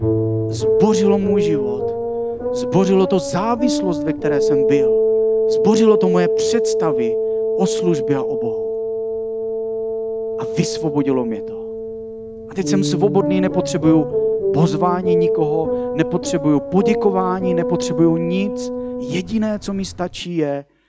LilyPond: \new Staff \with { instrumentName = "tuba" } { \time 4/4 \tempo 4 = 100 a,4 a4 gis4 ais4 | b4 cis'4 d'4 a4~ | a1~ | a1~ |
a1~ | a4 d4 d'8 cis'8 b8 a8 | g4 a4 b4 cis'4 | ais4 b2. | }